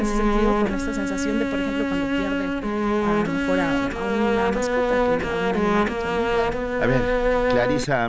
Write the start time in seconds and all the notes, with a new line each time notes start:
0.00 G#3
0.69 C#4
2.62 G#3
3.25 C#4
3.92 A#3
4.53 B3
5.23 A#3
5.54 G#3
5.88 A#3
6.52 B3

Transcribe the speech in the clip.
ese sentido con esta sensación de, por ejemplo, cuando pierde a lo mejor a, una mascota, que a un animalito, ¿no? Claro. A ver, Clarisa